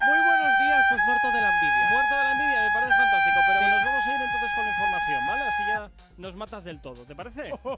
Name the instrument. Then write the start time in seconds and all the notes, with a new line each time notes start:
trumpet
0.00 G5
0.96 G#5
2.89 G5
3.84 G#5